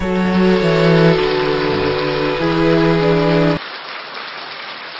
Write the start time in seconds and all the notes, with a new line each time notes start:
0.00 F#3 F#4 A4 C#5
0.61 E3
1.17 D3 B4
2.39 E3 E4 G#4
3.00 D4